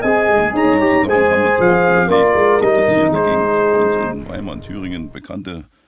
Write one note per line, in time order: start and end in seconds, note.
0.00 0.28 C4
0.00 0.79 G#4
0.00 0.52 D#5
0.00 0.53 G#5
0.28 0.53 G#3
0.53 1.04 D#4
0.53 1.04 C#5
0.53 1.07 A#5
0.79 1.05 G4
1.05 1.57 G#3
1.05 2.08 G#4
1.05 2.06 C5
1.05 1.60 G#5
1.59 2.08 F3
1.59 2.10 F5
2.06 2.34 A#3
2.06 2.60 F4
2.06 3.10 A#4
2.06 2.61 D5
2.34 2.60 G#3
2.60 2.86 G3
2.60 4.18 D#4
2.60 3.12 D#5
2.87 3.11 D#3
3.11 4.14 G#3
3.11 4.15 G#4
3.11 4.17 C5